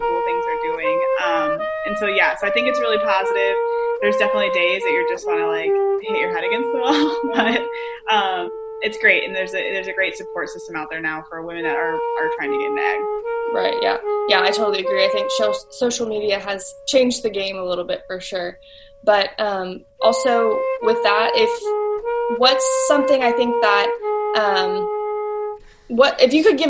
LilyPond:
\new Staff \with { instrumentName = "saxophone" } { \time 4/4 \tempo 4 = 75 ais'4 c''8 d''8 dis''4 d''4 | ais'4 c''4 ais'8 gis'8 g'8 a'8 | ais'2 a'2~ | a'2~ a'8 ais'4 gis'8~ |
gis'8 ais'4 gis'4 c''4 cis''8~ | cis''1~ | cis''4 c''4 ais'4 gis'8 ais'8 | c''4 ais'4 gis'2 | }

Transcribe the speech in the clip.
cool things they're doing. Um, and so, yeah, so I think it's really positive. There's definitely days that you just want to like hit your head against the wall, but um, it's great. And there's a there's a great support system out there now for women that are are trying to get into ag. Right. Yeah. Yeah. I totally agree. I think social media has changed the game a little bit for sure. But um, also with that, if what's something I think that um, what if you could give